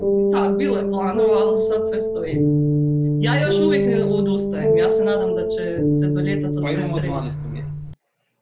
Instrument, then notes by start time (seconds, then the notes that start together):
tuba
0.00 G3
1.13 A3
2.32 D3
3.45 G3
4.60 A3
5.77 D3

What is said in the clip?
tak, bilo je planova, ali sad sve stoji. Ja još uvijek ne odustajem, ja se nadam da će se do ljeta to Pa sve imamo u srediti. 12. mjesecu.